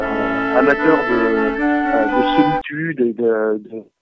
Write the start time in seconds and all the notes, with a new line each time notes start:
0.00 A2 C#4 A4 E5
0.48 A3
0.76 B3 D4
1.06 C#4 E4
1.30 A3 C#4
1.57 D4 F#5
1.83 C#4
2.07 B3 B4 G5